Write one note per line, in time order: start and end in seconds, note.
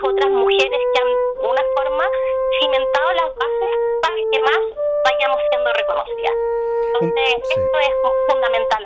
0.00 0.67 G4
0.67 1.35 B4
1.36 3.36 C5
3.36 4.04 A#4
4.04 4.72 A4
4.75 6.07 D5
6.07 7.40 A#4
7.40 8.75 C5